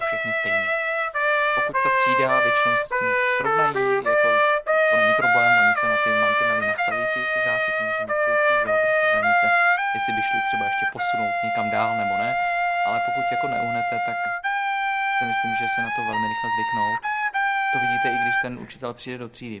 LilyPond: \new Staff \with { instrumentName = "trumpet" } { \time 4/4 \tempo 4 = 104 e''2 d''4 c''4 | d''4 b'4 a'8 g'8 d''4 | dis''4 f''4 d''4. dis''16 f''16 | dis''2 d''4 dis''4 |
f''4 g''2 f''4~ | f''1~ | f''4 g''2~ g''8 gis''8 | ais''4. gis''8 g''2 | }